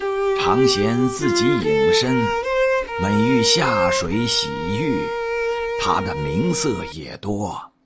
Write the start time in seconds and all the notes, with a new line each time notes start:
0.00 G4
1.20 F4
1.63 A4
2.06 A#4
2.43 C5
2.87 A#4
3.63 C5
4.10 A#4